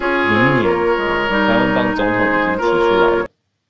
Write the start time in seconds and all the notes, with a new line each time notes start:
0.00 C#4 F4 G#4 C#5
0.33 C4
0.62 A#3 A#4
0.98 G#3
1.29 G3 D#4
1.94 G#3 G#4 C5
2.57 A#3 F4 A#4
2.64 C#5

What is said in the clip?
明年，好，台湾方总统已经提出来了。